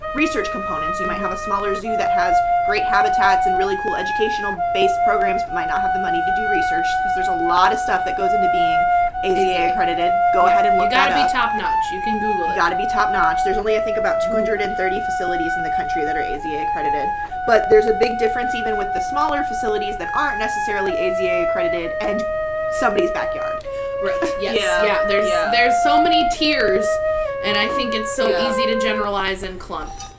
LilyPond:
\new Staff \with { instrumentName = "flute" } { \time 4/4 \tempo 4 = 66 dis''2 f''4 fis''4 | gis''4 f''4 fis''2~ | fis''4 f''4 fis''4 f''4 | fis''8 gis''16 a''16 gis''4 fis''4 e''4 |
fis''2 gis''4 fis''4~ | fis''2 gis''4 e''4 | dis''2 cis''4 dis''4 | f''4 dis''4 cis''4 c''4 | }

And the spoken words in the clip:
research components. You might have a smaller zoo that has great habitats and really cool educational based programs but might not have the money to do research because there's a lot of stuff that goes into being AZA, AZA. accredited. Go Yeah, ahead and look You gotta that be up. top notch. You can Google You it. got to be top notch. There's only I think about 230 facilities in the country that are AZA accredited, but there's a big difference even with the smaller facilities that aren't necessarily AZA accredited and somebody's backyard. Right. Yes. Yeah. Yeah. There's Yeah. there's so many tiers, and I think it's so Yeah. easy to generalize and clump.